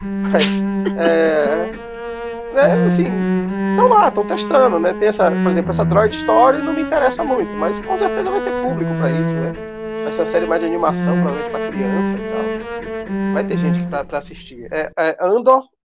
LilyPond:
\new Staff \with { instrumentName = "cello" } { \time 4/4 \tempo 4 = 138 g2. a4 | ais2 f4 fis4 | g4 gis2. | fis4 e,4 dis'4 cis'4 |
b8 a16 b16 gis4 a4 b4 | e2 a2~ | a4 f4 ais8 a8 g4 | a4 ais8 a8 g4 f4 | }